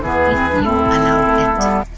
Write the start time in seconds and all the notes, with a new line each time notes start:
0.00 E3 B3 G#4 B4
0.34 C4
0.51 D4
0.61 A2 C4 E4 A4
1.26 A3
1.54 G3 B3